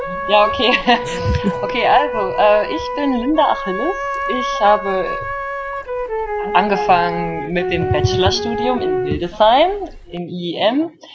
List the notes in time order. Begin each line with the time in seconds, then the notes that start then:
0.00 C#5
0.84 B4
3.34 C#5
5.86 B4
6.08 A4
6.26 G#4
7.54 F#4
8.34 G#4
8.75 F#4